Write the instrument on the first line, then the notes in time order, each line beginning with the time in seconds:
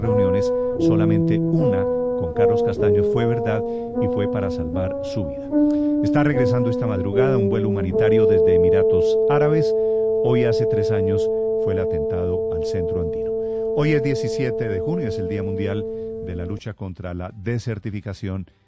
tuba
0.03 B3
0.78 E3
1.58 B3
2.35 A#3
2.78 G#3
3.15 A#3
3.94 B3
4.73 C#4
5.50 D4
6.33 B3
7.11 G3
7.92 A3